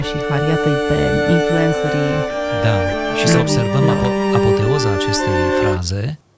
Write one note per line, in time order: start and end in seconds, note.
0.00 1.70 D4
0.00 2.31 A4
0.00 5.18 D5
0.00 2.29 F#5
1.70 2.28 C4
2.29 2.88 A#3
2.29 3.46 D4
2.29 3.44 G5
2.91 3.45 A3
3.45 4.61 G3
3.45 5.19 G4
3.45 4.61 A#5
4.61 5.77 D4
4.61 5.76 A5
5.18 5.76 F#4
5.18 5.75 C5